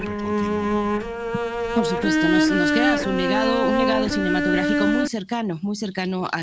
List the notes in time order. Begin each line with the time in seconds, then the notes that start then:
0.00 G#3
1.01 A#3
2.02 D#4
2.48 D4
3.03 C4
4.09 D4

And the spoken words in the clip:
continúa. ¿no? Por supuesto, nos, nos queda su legado, un legado cinematográfico muy cercano, muy cercano a